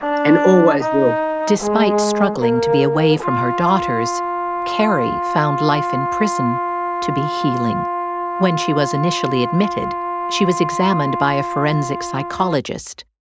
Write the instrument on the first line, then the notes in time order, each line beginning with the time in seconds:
trombone
0.01 D4
0.79 D#4
1.60 G#3
2.38 A#3
3.19 F4